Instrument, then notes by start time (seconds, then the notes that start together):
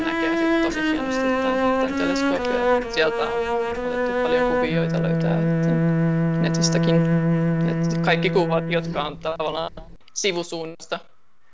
cello
0.00 E4
0.73 D#4
0.96 C4
1.89 C#4
2.36 B3
2.82 A#3
3.75 B3
4.70 E3